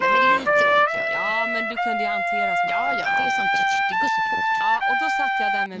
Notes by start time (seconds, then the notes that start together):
0.00 C5
0.45 D5
0.87 E5
1.75 F5
3.05 G5
3.91 A5
4.80 G5